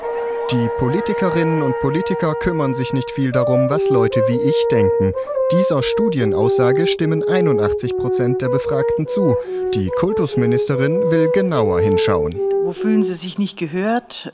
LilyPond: \new Staff \with { instrumentName = "horn" } { \time 4/4 \tempo 4 = 146 ais'1~ | ais'1 | d''4 g'4 c''8 ais'4.~ | ais'8 c''16 d''16 c''4 ais'4 g'4~ |
g'4 gis'2 fis'4~ | fis'8 b'8 ais'4 b'4 fis'4 | b'8 a'8 gis'4 b'2 | a'2 g'4 fis'4 | }